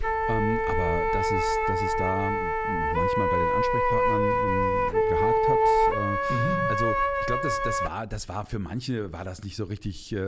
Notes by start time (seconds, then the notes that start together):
0.02 A4
2.93 B4
4.92 A4
5.90 C#5